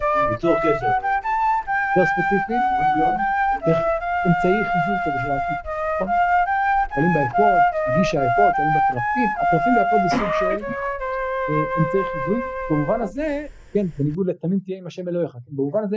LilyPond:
\new Staff \with { instrumentName = "flute" } { \time 4/4 \tempo 4 = 146 d''4 e''4 fis''8 g''8 a''4 | g''2 fis''4.~ fis''16 g''16~ | g''8. e''4 f''2~ f''16~ | f''4.~ f''16 dis''4 f''4 g''16~ |
g''8. gis''4 f''4 dis''4 f''16~ | f''8. g''4 gis''4 f''4~ f''16~ | f''8. dis''4 cis''4 c''4~ c''16~ | c''1 | }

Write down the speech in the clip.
ליצור קשר. יותר ספציפית? אמצעי חיזוי כזה של העתיד, נכון? שואלים באפוד, הגיש האפוד, שואלים בתרפים, התרפים באפוד זה סוג של אה, אמצעי חיזוי, במובן הזה, כן, בניגוד לתמים תהיה עם השם אלוהיך, כן, במובן הזה